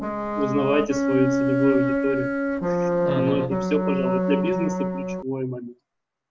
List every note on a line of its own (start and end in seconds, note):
0.00 0.87 G#3
0.87 2.60 C#4
2.60 3.47 F3
3.50 5.23 F#3